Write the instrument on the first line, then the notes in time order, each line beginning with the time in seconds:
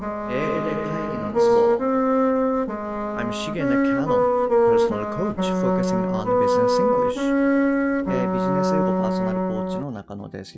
bassoon
0.00 G#3
1.33 A#3
1.77 C4
2.67 G#3
3.57 C#4
4.05 B3
4.49 A#3
4.88 G#3
5.36 F#3
6.23 B3
7.14 C#4
8.06 F#3